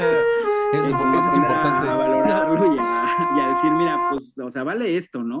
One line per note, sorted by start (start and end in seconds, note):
0.00 0.44 A#4
0.44 0.90 G#4
0.92 1.85 F4
1.85 2.77 D#4
2.77 4.16 F4